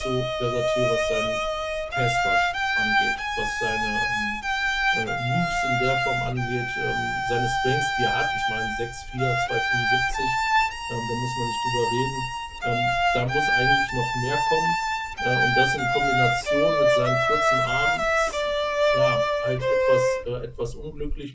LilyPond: \new Staff \with { instrumentName = "violin" } { \time 4/4 \tempo 4 = 95 dis''2. f''4 | g''4 gis''2 g''4 | f''2 g''2~ | g''2~ g''8 f''8 g''4 |
a''4 ais''2. | f''4 g''4 a''2 | g''4 f''4 d''4 e''4 | f''8 e''8 d''2 c''4 | }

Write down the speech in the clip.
so versatil, was seinen Pass Rush angeht, was seine ähm, äh, Moves in der Form angeht, ähm, seine Strengths, die er hat, ich meine 6'4, 275, ähm, da muss man nicht drüber reden, da muss eigentlich noch mehr kommen äh, und das in Kombination mit seinen kurzen Armen ist ja halt etwas, äh, etwas unglücklich.